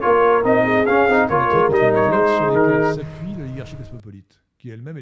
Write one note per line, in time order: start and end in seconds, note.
0.00 0.44 A#3
0.00 0.43 F4
0.00 0.63 A#4
0.00 0.42 C#5
0.43 0.86 C4
0.43 0.85 D#4
0.43 0.86 D#5
0.63 1.27 G#4
0.86 1.09 C#4
0.86 1.07 C#4
0.86 1.28 F5
1.07 1.29 C4
1.07 1.30 D#4
1.28 1.50 A#3
1.28 1.71 F4
1.28 2.13 A#4
1.28 1.70 C#5
1.50 1.70 G#3
1.70 2.10 G3
1.70 2.98 D#4
1.70 1.93 D#5
1.95 2.11 C#5
2.10 2.52 G#3
2.10 3.00 G#4
2.10 2.53 C5
2.52 2.94 D#3
2.52 2.97 A#4